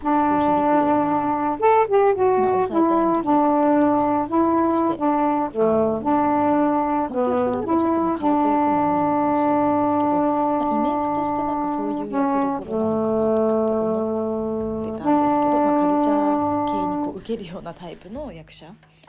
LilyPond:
\new Staff \with { instrumentName = "saxophone" } { \time 4/4 \tempo 4 = 112 d'2. a'8 g'8 | fis'4 e'4 d'2 | e'4~ e'16 d'4 a4 d'8.~ | d'4~ d'16 b4 e'4 d'8.~ |
d'1~ | d'2~ d'8 cis'4 a8~ | a1 | d'1 | }